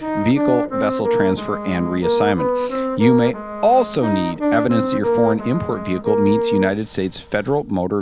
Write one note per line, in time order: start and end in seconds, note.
0.00 0.33 D#4
0.34 0.68 D4
0.70 1.02 C4
1.02 1.35 A#3
1.35 2.01 G#3
2.01 2.34 A#3
2.35 2.68 B3
2.68 2.98 C4
2.98 3.32 A#3
3.32 3.99 G#3
4.00 4.34 D#4
4.39 4.68 D4
4.68 5.02 C4
5.02 5.35 A#3
5.38 6.03 G#3
6.03 6.70 A#3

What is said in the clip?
vehicle vessel transfer, and reassignment. You may also need evidence that your foreign import vehicle meets United States federal motor